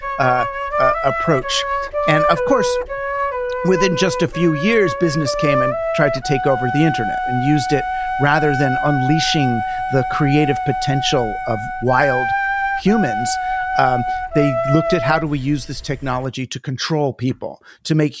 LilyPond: \new Staff \with { instrumentName = "flute" } { \time 4/4 \tempo 4 = 126 cis''4. d''8 e''4 cis''4 | d''4 b'4 cis''4 b'4~ | b'4 cis''2 d''4 | e''4 fis''2.~ |
fis''1~ | fis''1~ | fis''4 g''2 fis''4~ | fis''2 e''2 | }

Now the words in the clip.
uh, uh, approach. And of course, within just a few years, business came and tried to take over the internet and used it rather than unleashing the creative potential of wild humans. Um, they looked at how do we use this technology to control people, to make